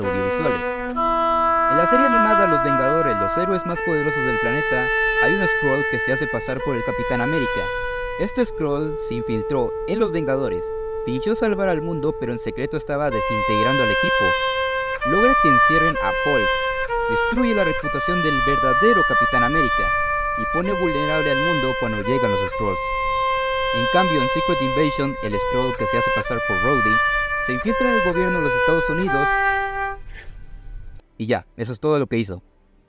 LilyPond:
\new Staff \with { instrumentName = "oboe" } { \time 4/4 \tempo 4 = 64 b4 e'2. | a'2. b'4~ | b'4 a'2.~ | a'2 c''2 |
d''4 c''4 ais'8 c''8 d''4~ | d''2 c''4. b'8 | c''2. b'8 c''8 | d''4. c''8 b'4 g'4 | }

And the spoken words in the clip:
audiovisuales. En la serie animada Los Vengadores, los héroes más poderosos del planeta, hay un Skrull que se hace pasar por el Capitán América. Este Skrull se infiltró en Los Vengadores, fingió salvar al mundo pero en secreto estaba desintegrando al equipo. Logra que encierren a Hulk, destruye la reputación del verdadero Capitán América y pone vulnerable al mundo cuando llegan los Skrulls. En cambio, en Secret Invasion, el Skrull que se hace pasar por Rhodey se infiltra en el gobierno de los Estados Unidos y ya, eso es todo lo que hizo.